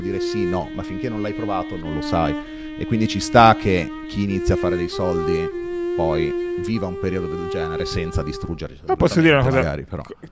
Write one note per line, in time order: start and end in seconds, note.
0.00 0.61 F4
0.62 1.84 D#4
1.84 2.44 D4
2.44 4.28 D#4
4.28 4.89 F4
4.90 5.50 G4
5.50 6.73 F4
6.73 8.57 G4